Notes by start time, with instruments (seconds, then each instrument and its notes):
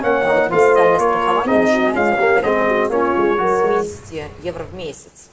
0.00 tuba A#3, trombone C#4, horn C#5, trumpet F#5
0.26 trombone D#4
0.50 tuba A3, trombone F4, horn C5, trumpet F5
0.75 trumpet D#5
0.98 tuba A#3, horn A#4, trumpet C#5
1.45 tuba C4, trombone D#4, horn G#4, trumpet D#5
1.72 horn F#4
1.93 trombone G#3, tuba C#4, horn F4, trumpet F5
2.17 trombone A#3, horn G4
2.42 tuba G#3, trombone C4, horn G#4, trumpet D#5
2.67 horn F#4
2.89 tuba A#3, trombone C#4, horn F4, trumpet C#5
3.16 tuba G#3
3.37 tuba F#3, trombone F#4, horn A#4
3.62 tuba G#3